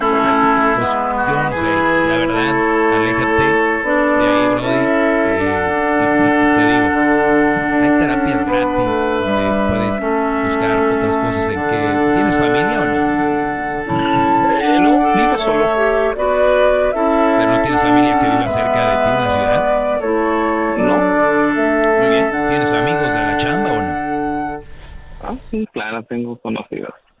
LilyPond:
<<
  \new Staff \with { instrumentName = "flute" } { \time 4/4 \tempo 4 = 78 a'4 b'2 cis''4~ | cis''4 d''4 e''4 fis''4~ | fis''1 | e''2. fis''4~ |
fis''2 a''4 fis''4 | e''4 d''4 e''4 fis''4 | e''4 d''4 cis''4 d''4 | e''4 fis''2. | }
  \new Staff \with { instrumentName = "oboe" } { \time 4/4 e'4. fis'8 gis'4 a'4~ | a'4. gis'8 a'2~ | a'2. b'4~ | b'4 a'2.~ |
a'2.~ a'8 d''8 | cis''4 b'4 a'2 | b'2 a'2~ | a'1 | }
  \new Staff \with { instrumentName = "clarinet" } { \time 4/4 cis'4 b4 e'2~ | e'4 d'4 e'4 d'4~ | d'1~ | d'4 cis'2 d'4~ |
d'2 e'4 d'8 a'8~ | a'8 g'8 fis'4 e'4 d'8 cis'8 | b2 e'4 d'4~ | d'8 cis'8 d'2. | }
  \new Staff \with { instrumentName = "bassoon" } { \time 4/4 a4 gis4 e4 a4~ | a4 b4 cis'4 d'4~ | d'4 d4 d'8 cis'8 b8 a8 | g4 a2 d4~ |
d2 cis'4 d'4 | a4 b4 cis'4 d'4 | gis2 a4 fis8 d8 | a4 d2. | }
>>